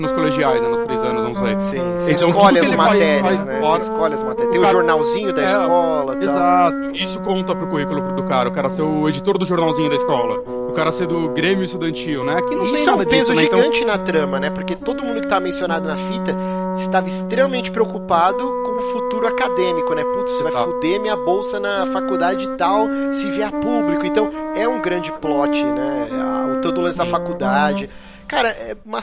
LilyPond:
\new Staff \with { instrumentName = "bassoon" } { \time 4/4 \tempo 4 = 69 c'8 ais8 a8 g8 f4 g4 | a4 ais4 c'4 cis'4 | fis2. b4 | b,2 b4 ais4 |
fis4 cis'4 fis2~ | fis4 b2.~ | b4 c'4 cis'4 d'4 | dis'4 d'4 c'4 f8 g8 | }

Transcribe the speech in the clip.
nos colegiais, né? Nos três anos, não sei. Sim, você então, escolhe as matérias, né? Fora... Você escolhe as matérias. Tem o, cara... o jornalzinho da é, escola tal. Exato. Isso conta pro currículo do cara. O cara ser uhum. o editor do jornalzinho da escola. O cara ser do Grêmio Estudantil, né? Aqui não Isso tem nada é um peso disso, gigante né? então... na trama, né? Porque todo mundo que tá mencionado na fita estava extremamente preocupado com o futuro acadêmico, né? Putz, isso vai fuder minha bolsa na faculdade e tal, se vier público. Então, é um grande plot, né? O todo lance Sim. da faculdade. Cara, é uma